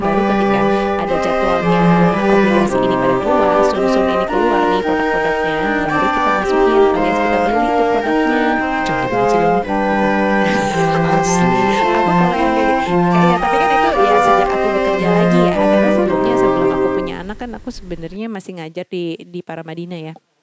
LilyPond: <<
  \new Staff \with { instrumentName = "flute" } { \time 4/4 \tempo 4 = 112 d''2 dis''4 d''4~ | d''4 c''4 d''4 dis''4 | ais''4 g''2.~ | g''4 f''2 g''4~ |
g''4 f''4 g''2~ | g''4 a''2 g''4 | a''4 g''4 f''4 dis''8 d''8 | dis''4 d''4 c''2 | }
  \new Staff \with { instrumentName = "viola" } { \time 4/4 b'2 c''2 | b'4 g'2. | ais'2. d''4 | g'4 c''4 ais'2 |
c''2 b'2 | c''1~ | c''8 d''8 dis''4 d''4 c''4~ | c''4 b'4 g'2 | }
  \new Staff \with { instrumentName = "saxophone" } { \time 4/4 g'2. gis'4 | g'8 f'8 dis'4 d'4 c'4 | f'4 dis'2 d'4 | dis'2 d'4 dis'4~ |
dis'4 gis'4 d'2 | g'2 f'4 e'4 | f'4 ais'4 g'16 gis'16 g'4. | gis'8 f'8 d'8 dis'16 f'16 dis'2 | }
  \new Staff \with { instrumentName = "cello" } { \time 4/4 g2 c'4 f4 | g4 c4 b4 c'4 | d'4 dis'4. d'8 c'8 b8 | c'8 ais8 gis4 ais4 dis'8 d'8 |
c'8 ais8 gis4 g2 | e4 f8 g8 a8 f8 c'4 | f4 ais8 dis'8 b4 c'4 | f4 g4 c2 | }
>>